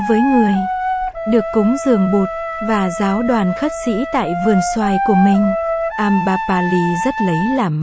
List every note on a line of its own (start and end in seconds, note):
0.00 0.54 G#5
0.54 1.10 F#5
1.13 4.20 E5
4.20 4.76 F5
4.79 5.33 G5
5.33 5.90 E5
5.90 7.57 A5